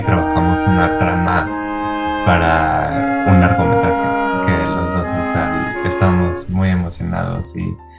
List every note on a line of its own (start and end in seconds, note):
0.00 2.86 D#4
0.00 0.72 D#4
0.00 1.43 A#4
0.00 1.45 G5
0.72 1.44 D#3
1.44 2.87 G#3
1.44 2.88 C5
1.44 2.87 G#5
2.87 3.23 C#4
2.87 5.02 C#4
2.87 3.59 G#4
2.87 4.28 F5
3.23 3.59 C4
3.59 3.94 A#3
3.59 5.01 A#4
3.95 4.31 G#3
4.28 5.02 F#3
4.28 5.71 D#5
5.01 5.73 G#3
5.01 5.71 C4
5.01 6.44 G#4
5.71 6.44 C#3
5.71 6.43 F4
5.71 6.45 C#5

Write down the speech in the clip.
trabajamos una trama para un largometraje, que los dos, o sea, estamos muy emocionados